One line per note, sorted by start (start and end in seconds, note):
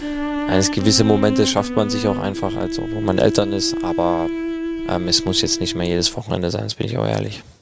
0.00 0.77 D4
0.78 1.55 C4
1.55 2.32 B3
2.33 6.17 E4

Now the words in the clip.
eines gewisse Momente schafft man sich auch einfach, als ob man Eltern ist. Aber ähm, es muss jetzt nicht mehr jedes Wochenende sein, das bin ich auch ehrlich.